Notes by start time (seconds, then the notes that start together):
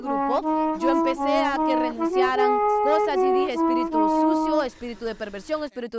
0.00 C#4
0.39 D#4
0.77 E4
1.14 C#4
1.53 D#4
1.95 E4
2.09 F#4
2.33 G#4
3.09 F#4
3.51 E4
3.89 D#4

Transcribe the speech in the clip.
grupo, yo empecé a que renunciaran cosas y dije espíritu sucio, espíritu de perversión, espíritu